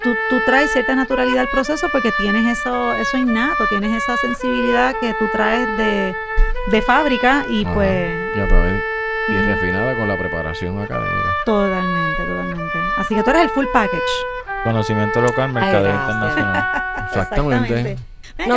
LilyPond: \new Staff \with { instrumentName = "oboe" } { \time 4/4 \tempo 4 = 110 a'2 b'8 cis''8 d''4~ | d''4 cis''4 d''4 cis''4 | b'4 a'2. | b'2 a'2~ |
a'1 | d''4 cis''2 d''4 | a'4 b'4. g'8 a'4~ | a'8 g'8 fis'2. | }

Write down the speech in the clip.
tú, tú traes cierta naturalidad al proceso porque tienes eso, eso innato, tienes esa sensibilidad que tú traes de, de fábrica y Ajá. pues... Y a través y refinada con la preparación académica. Totalmente, totalmente. Así que tú eres el full package. Conocimiento local, mercadeo internacional. Exactamente. No